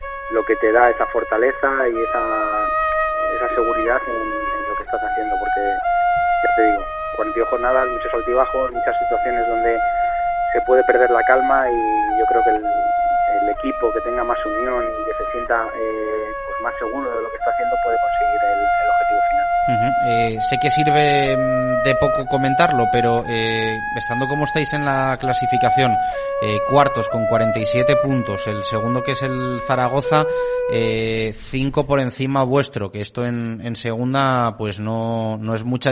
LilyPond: \new Staff \with { instrumentName = "flute" } { \time 4/4 \tempo 4 = 62 cis''2 dis''2 | cis''4 fis''4 f''4 dis''4~ | dis''4 f''2 fis''4 | gis''8 fis''8 f''4 dis''2 |
cis''2 f''2~ | f''4 fis''4 dis''4 fis''4 | gis''2 fis''4 cis''4 | e''8 d''8 cis''2 b'4 | }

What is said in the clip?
lo que te da esa fortaleza y esa esa seguridad en, lo que estás haciendo, porque ya te digo, 42 jornadas, muchos altibajos, muchas situaciones donde se puede perder la calma y yo creo que el, el equipo que tenga más unión y que se sienta eh, pues más seguro de lo que está haciendo puede conseguir el, el objetivo final. eh, sé que sirve mm, de poco comentarlo, pero eh, estando como estáis en la clasificación, eh, cuartos con 47 puntos, el segundo que es el Zaragoza, eh, cinco por encima vuestro, que esto en, en segunda pues no, no es mucha